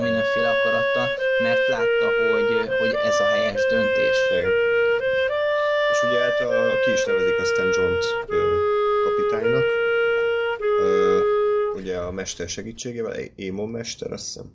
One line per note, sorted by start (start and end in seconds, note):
0.00 1.18 C#5
1.18 1.77 C5
1.77 2.65 A#4
2.67 2.93 C5
2.93 3.52 D5
3.54 4.42 C5
4.42 4.99 A#4
4.99 5.29 C5
5.29 6.46 D5
6.48 7.06 C5
7.06 8.24 A#4
8.28 9.40 G#4
9.40 10.58 A#4
10.59 11.76 G#4